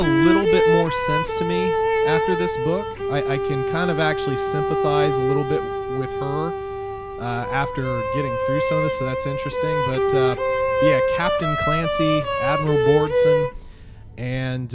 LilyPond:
\new Staff \with { instrumentName = "violin" } { \time 4/4 \tempo 4 = 142 e'4 a'4 b'4 a'4~ | a'2. g'4~ | g'1~ | g'1~ |
g'4. b'4 c''4.~ | c''2~ c''8 b'4 g'8~ | g'8 c''2 d''8 e''4 | d''4 cis''4 a'4 b'4 | }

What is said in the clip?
little bit more sense to me after this book. I, I, can kind of actually sympathize a little bit with her uh, after getting through some of this, so that's interesting. But, uh, but yeah, Captain Clancy, Admiral Boardson, and